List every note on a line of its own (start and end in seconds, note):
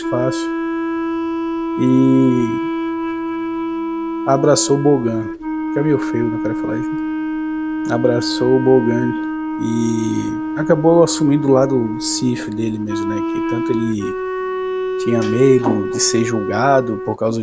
0.00 5.36 E4
5.38 12.87 D#4
12.87 13.94 E4
13.97 17.16 F#4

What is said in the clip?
fácil. E abraçou o Bogan. Fica meio feio, não quero falar isso. Abraçou o Bogan e acabou assumindo o lado Sif dele mesmo, né? Que tanto ele tinha medo de ser julgado por causa